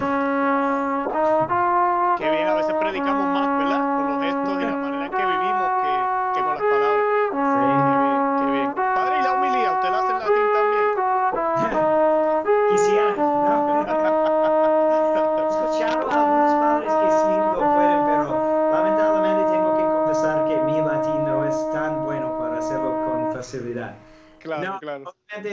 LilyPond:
\new Staff \with { instrumentName = "trombone" } { \time 4/4 \tempo 4 = 82 cis'4. dis'8 f'4 dis'4 | cis'2. fis'4~ | fis'4 gis'4 cis'2 | fis'2 gis'4 fis'8 e'8 |
dis'4 gis'4 d'4 dis'4~ | dis'2 d'4 dis'4 | d'4 dis'2.~ | dis'1 | }